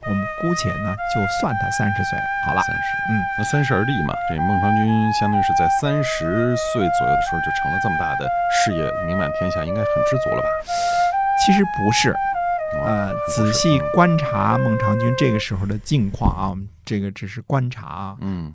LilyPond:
\new Staff \with { instrumentName = "flute" } { \time 4/4 \tempo 4 = 124 dis''2 f''4 g''4~ | g''1~ | g''8 f''8 g''4 gis''4 g''4 | dis''2 f''4 g''4~ |
g''4 f''4 dis''2 | d''4 dis''4 f''4 g''4 | gis''4 g''8 f''8 dis''4 d''4~ | d''2 c''2 | }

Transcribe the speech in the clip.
我们姑且呢就算他三十岁好了。三十，嗯，那三十而立嘛，这孟尝君相当于是在三十岁左右的时候就成了这么大的事业，名满天下，应该很知足了吧？其实不是，哦呃，还不是仔细嗯。观察孟尝君这个时候的境况啊，我们这个只是观察啊，嗯。